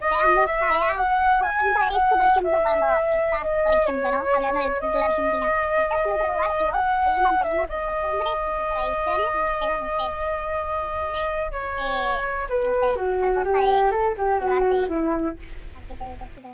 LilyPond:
\new Staff \with { instrumentName = "flute" } { \time 4/4 \tempo 4 = 125 dis''4 e''4 fis''4 gis''4 | fis''4 e''2 dis''4 | cis''2 dis''2~ | dis''2 fis''4. e''8 |
dis''1~ | dis''1 | cis''2 b'4 fis'4 | g'4 a'8 g'8 fis'4 e'4 | }